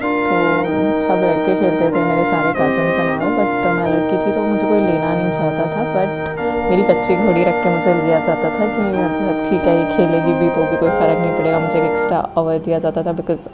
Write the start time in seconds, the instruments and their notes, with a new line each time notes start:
0.00 tuba D4, trombone F4, horn A#4, trumpet F5
0.63 tuba D#4, trombone D#4, trumpet G5
1.90 tuba D4, trombone F4, trumpet F5
2.53 tuba C4, trombone G4, horn C5, trumpet D#5
3.18 tuba D4, trombone F4, horn A#4, trumpet F5
3.82 trombone D#4, tuba D#4, trumpet G5
5.12 tuba D#3
6.36 tuba A#3, trombone D4, trumpet F5
8.92 tuba D#4, trombone D#4, trumpet G5
9.59 tuba D4
10.22 tuba C4, horn C5
10.53 tuba A#3
10.84 tuba G#3, trumpet F5
11.50 tuba A#3, trombone D4, horn A#4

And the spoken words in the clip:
तो सब लड़के खेलते थे मेरे सारे कज़न्स एंड ऑल बट मैं लड़की थी तो मुझे कोई लेना नहीं चाहता था बट मेरी कच्ची घोड़ी रख के मुझे लिया जाता था कि मतलब ठीक है ये खेलेगी भी तो भी कोई फ़र्क नहीं पड़ेगा मुझे एक एक्स्ट्रा आवर दिया जाता था because